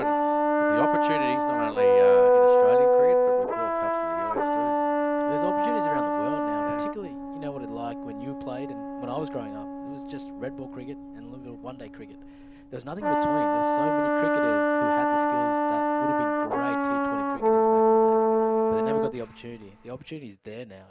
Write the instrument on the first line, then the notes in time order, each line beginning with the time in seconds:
trombone
0.00 D4
1.74 B3
3.49 E4
4.37 D4
6.95 C#4
13.01 D4
16.53 C#4
17.39 A3